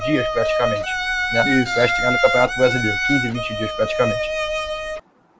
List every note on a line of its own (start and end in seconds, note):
0.00 0.83 D#5
0.83 1.65 F#5
1.65 2.47 F5
2.47 3.30 F#5
3.34 5.00 D#5